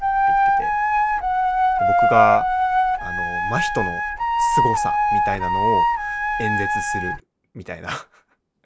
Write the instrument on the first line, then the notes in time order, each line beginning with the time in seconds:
flute
0.00 G5
0.60 G#5
1.20 F#5
1.79 F5
2.36 F#5
2.97 G#5
4.17 A#5
4.75 G#5
5.39 A#5
5.96 G#5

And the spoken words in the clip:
て言ってて、僕が、あの、真人の凄さみたいなのを演説するみたいな